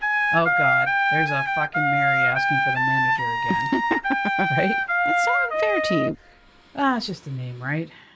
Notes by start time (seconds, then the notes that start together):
0.00 G#5
0.44 F5
0.86 G5
1.26 G#5
1.47 G5
1.73 F5
2.35 G5
2.75 A5
3.18 A#5
4.03 G5
4.87 F5
5.50 D#5